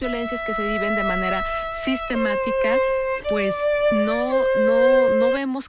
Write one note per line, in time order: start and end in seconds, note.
0.02 2.13 E5
2.13 3.20 C5
3.24 4.31 D5
4.31 5.37 C5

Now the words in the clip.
violencias que se viven de manera sistemática, pues no, no, no vemos